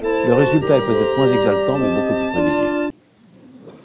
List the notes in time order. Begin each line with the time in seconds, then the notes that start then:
0.00 A3 E4 C5 A5
0.31 F#4
0.59 G3 G4 A#4 A#5
0.88 A3 C5
1.18 G3 D5
1.75 C4 D#5 A5
2.34 D4 F4 D5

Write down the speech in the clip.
Le résultat est peut-être moins exaltant, mais beaucoup plus prévisible.